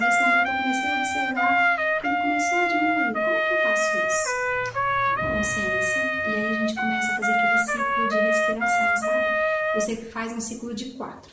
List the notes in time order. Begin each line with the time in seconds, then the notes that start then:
0.00 F5
0.44 G5
1.36 F5
1.77 D#5
2.03 F5
3.14 D#5
4.25 B4
4.74 C#5
5.16 D#5
6.75 F#5
7.21 F5
7.67 D5
7.77 C#5
8.10 D#5
8.60 F5
9.01 D#5